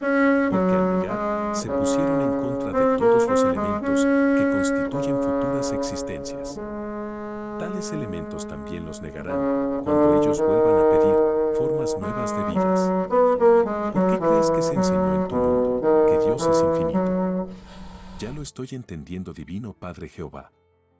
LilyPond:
\new Staff \with { instrumentName = "bassoon" } { \time 4/4 \tempo 4 = 110 cis'4 fis4 gis4 cis4~ | cis4 c'8 ais8 c'8 gis8 cis'4~ | cis'4 cis2. | gis1~ |
gis4 cis4 d4 dis4~ | dis2 gis4 fis4 | b8 ais8 gis8 fis8 e4 fis4 | b,4 dis4 e4 fis4 | }